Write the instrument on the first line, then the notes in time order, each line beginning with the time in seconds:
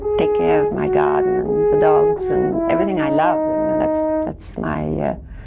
horn
0.00 G#4
0.74 F#4
1.44 G#4
2.17 F#4
2.52 E4
2.88 D#4